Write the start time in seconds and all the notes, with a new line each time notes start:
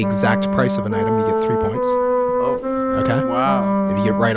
0.00 G3
0.89 A3
1.72 B3
2.61 C4
3.44 G3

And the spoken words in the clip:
exact price of an item, you get three points. Oh. Okay. wow. If you get right